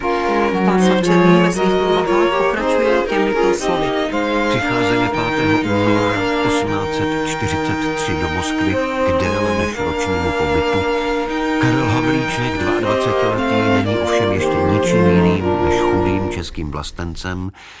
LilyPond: <<
  \new Staff \with { instrumentName = "violin" } { \time 4/4 \tempo 4 = 117 ais'4. c''8 cis''4 dis''4 | cis''4 c''4 ais'4 dis''4 | f''2 g''4 f''4~ | f''4 g''2.~ |
g''2 gis''4 f''4~ | f''2 g''2~ | g''4 dis''4 f''4 d''4 | c''2 ais'2 | }
  \new Staff \with { instrumentName = "saxophone" } { \time 4/4 f'4 fis'4 gis'4 ais'4~ | ais'4 dis'8 f'8 g'8 gis'8 g'4 | c''4 ais'2 b'4 | ais'1~ |
ais'4 c''2 ais'4~ | ais'1~ | ais'4 c''2 f'4 | g'4 f'8 dis'8 d'2 | }
  \new Staff \with { instrumentName = "viola" } { \time 4/4 cis'4. dis'8 f'4 fis'4 | f'8 g'8 gis'4 dis'8 f'8 dis'4~ | dis'4 d'4 dis'2 | d'4 dis'2.~ |
dis'2. d'4~ | d'2 dis'2~ | dis'8 f'8 g'4 c'4 ais4~ | ais4 a4 f2 | }
  \new Staff \with { instrumentName = "cello" } { \time 4/4 ais8 gis8 fis4 f4 fis8 gis8 | ais4 c'8 cis'8 dis'8 cis'8 c'8 ais8 | gis4 ais4 dis4 gis4 | ais4 dis2. |
dis'4 c'4 gis4 ais4~ | ais2 dis'4 dis4 | dis'8 d'8 c'8 ais8 a4 ais4 | dis4 f4 ais,2 | }
>>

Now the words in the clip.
Václav Černý ve svých úvahách pokračuje těmito slovy. Přicházeje 5. února 1843 do Moskvy k déle než ročnímu pobytu. Karel Havlíček, 22-letý, není ovšem ještě ničím jiným než chudým českým vlastencem,